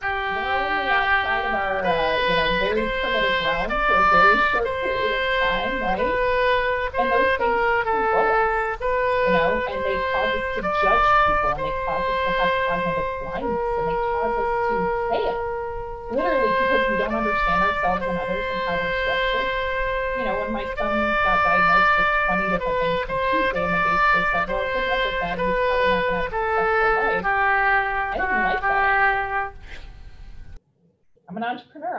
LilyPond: \new Staff \with { instrumentName = "oboe" } { \time 4/4 \tempo 4 = 65 g'2 b'4 c''4 | d''4 c''4. b'4 c''8 | ais'8 a'4 b'4 c''4 d''8~ | d''8 c''2 ais'4.~ |
ais'4. c''4 d''4 c''8~ | c''2~ c''8 d''4.~ | d''8 b'8 c''8 d''4 c''4 b'8~ | b'8 a'4 g'4 fis'8 g'4 | }